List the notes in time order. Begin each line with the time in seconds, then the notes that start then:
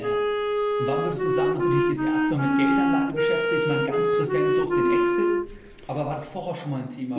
0.00 G#4
1.16 F#4
1.56 F4
1.94 D#4
2.33 C#4
3.13 A#4
3.89 G#4
4.26 F#4
4.67 F4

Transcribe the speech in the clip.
Ja. Und wann würdest du sagen, hast du dich das erste Mal mit Geldanlage beschäftigt? Ich meine, ganz präsent durch den Exit. Aber war das vorher schon mal ein Thema?